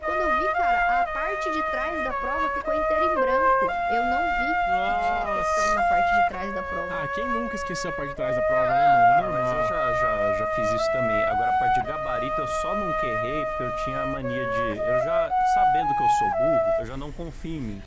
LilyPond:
\new Staff \with { instrumentName = "flute" } { \time 4/4 \tempo 4 = 114 dis''4 f''4 dis''2 | cis''4 dis''4 c''4 f''4~ | f''2 dis''4 f''4 | cis''2.~ cis''8 dis''8~ |
dis''8 f''4 dis''2~ dis''8~ | dis''8 e''4 fis''4 dis''4.~ | dis''2. cis''4 | dis''8 e''8 fis''4 gis''4 e''4 | }